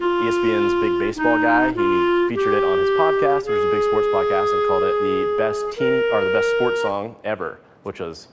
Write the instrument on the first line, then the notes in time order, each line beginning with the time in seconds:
clarinet
0.00 F4
1.15 D#4
1.73 F4
2.33 G4
3.43 G#4
5.76 A#4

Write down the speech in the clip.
ESPN's big baseball guy, he featured it on his podcast, which is a big sports podcast, and called it the best team or the best sports song ever, which was